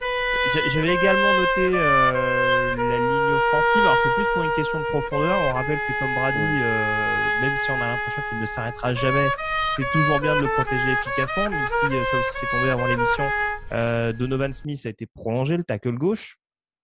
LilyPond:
\new Staff \with { instrumentName = "oboe" } { \time 4/4 \tempo 4 = 141 b'2 c''2 | d''4 c''4. ais'4.~ | ais'1 | c''4 gis'2.~ |
gis'1~ | gis'4 cis''4 dis''4 cis''4 | b'8 a'8 gis'4 cis''8 dis''8 gis'8 ais'8 | c''4 cis''4 c''8 ais'8 gis'4 | }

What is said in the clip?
j'avais également noté euh, la ligne offensive. Alors c'est plus pour une question de profondeur. On rappelle que Tom Brady, euh, même si on a l'impression qu'il ne s'arrêtera jamais, c'est toujours bien de le protéger efficacement. Même si euh, ça aussi s'est tombé avant l'émission, Donovan Smith a été prolongé, le tackle gauche.